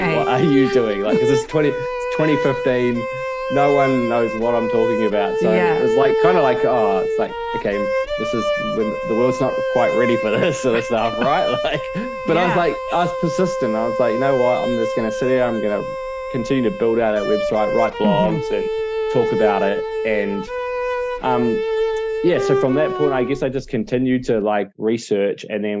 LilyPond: \new Staff \with { instrumentName = "violin" } { \time 4/4 \tempo 4 = 82 g'4. a'8 b'2 | c''2 b'4 a'4~ | a'2 ais'8 c''8 d''4 | c''2. d''4 |
c''1~ | c''2.~ c''8 d''8 | c''8 ais'8 a'2. | b'4 a'4. g'8 fis'4 | }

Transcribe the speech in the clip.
Right. what are you doing? Like because it's 20 it's 2015 no one knows what i'm talking about. So Yeah. it was like kind of like oh it's like okay this is when the world's not quite ready for this sort of stuff right like but i was like i was persistent i was like you know what i'm just going to sit here i'm going to continue to build out our website write Mm-hmm. blogs and talk about it. And um, yeah, so from that point, I guess I just continued to like research and then